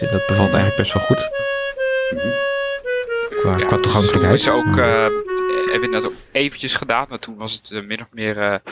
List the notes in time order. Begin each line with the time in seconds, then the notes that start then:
0.00 C#5
0.88 D#5
1.31 C#5
1.76 C5
2.15 C#5
2.84 B4
3.07 A#4
3.30 G#4
3.50 F#4
3.97 G#4
4.38 D#4
4.80 G#4
5.24 F#4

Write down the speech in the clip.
En dat bevalt eigenlijk best wel goed. Mhm. Qua, Ja, qua dus toegankelijkheid. Is ook, Ja. eh hebben we dat ook eventjes gedaan, maar toen was het eh, min of meer eh,